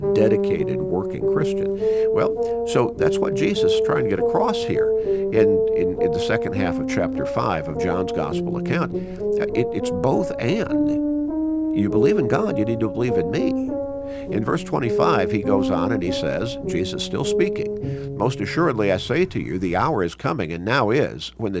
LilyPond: \new Staff \with { instrumentName = "tuba" } { \time 4/4 \tempo 4 = 101 g4 fis4 g4 a4 | ais4 g4 a4 ais4 | a8 g8 a4 ais4 c'4 | cis'4 ais4 f4 fis8 gis8 |
ais8 b8 cis'4 d'4 dis'4 | gis4 cis'4 ais8 c'8 cis'4 | fis4 gis4 c'4 cis'4 | fis4 gis4 cis2 | }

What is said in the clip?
dedicated working Christian. Well, so that's what Jesus is trying to get across here in, in, in the second half of chapter 5 of John's gospel account. Uh, it, it's both and. You believe in God, you need to believe in me. In verse 25, he goes on and he says, Jesus still speaking, Most assuredly I say to you, the hour is coming, and now is, when the